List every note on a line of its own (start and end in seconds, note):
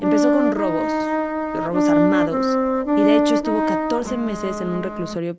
0.00 0.55 D4
0.55 1.70 D#4
1.72 2.29 D4
2.30 2.85 C4
2.85 3.42 D4
3.43 4.00 D#4
4.05 5.17 G#3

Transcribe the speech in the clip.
Empezó con robos, robos armados, y de hecho estuvo 14 meses en un reclusorio